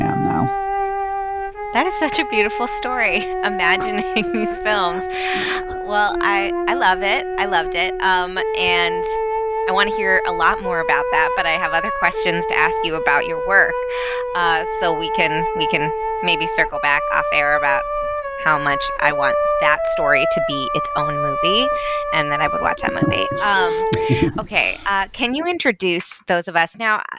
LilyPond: \new Staff \with { instrumentName = "flute" } { \time 4/4 \tempo 4 = 79 g'2 gis'2 | fis'4. f'8 fis'2 | f'4 fis'2 a'4~ | a'2 b'4 cis''4 |
a'4 b'2 a'4~ | a'2 d''2 | cis''4 d''4 e''4 d''4~ | d''2 cis''4 a'4 | }